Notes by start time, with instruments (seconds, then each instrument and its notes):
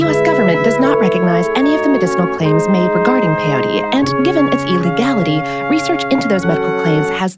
0.00 tuba G#3, trombone E4, horn B4, trumpet E5
0.80 tuba A3, trumpet C#5
1.20 horn A4
1.41 horn G#4
1.60 trombone D#4, horn F#4
2.00 trombone C#4
2.40 tuba G#3, trombone D#4, horn G#4, trumpet C5
4.00 tuba C#3, trombone C#4, trumpet C#5
4.83 trumpet F5
6.40 tuba F#3, horn A4, trumpet F#5